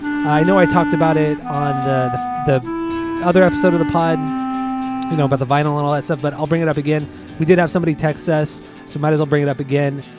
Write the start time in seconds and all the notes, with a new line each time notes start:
0.00 D4
1.42 B3
2.62 E4
3.31 D4
4.03 C4
5.41 D4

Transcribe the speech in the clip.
I know I talked about it on the, the, the other episode of the pod, you know, about the vinyl and all that stuff, but I'll bring it up again. We did have somebody text us, so might as well bring it up again.